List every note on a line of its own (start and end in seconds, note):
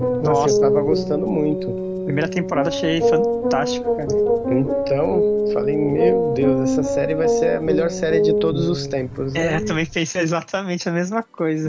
0.00 0.21 B3
0.23 0.43 A#3
0.43 0.86 G#3
0.87 2.54 F#3
2.54 2.96 C#4
3.00 3.42 A#3
3.42 3.84 B3
3.84 4.05 A#3
4.06 4.26 G#3
4.26 4.44 A#3
4.44 4.65 C4
4.67 5.09 C#4
5.09 5.94 G#3
5.97 6.39 A#3
6.41 6.82 C4
6.82 7.22 C#4
7.22 7.65 A#3
7.66 8.09 F#3
8.09 8.51 G#3
8.51 8.93 C#3